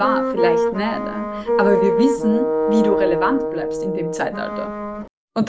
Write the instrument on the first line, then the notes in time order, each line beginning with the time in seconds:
bassoon
0.00 C4
0.35 A#3
0.72 G#3
1.45 A#3
2.17 D#3
4.31 G#3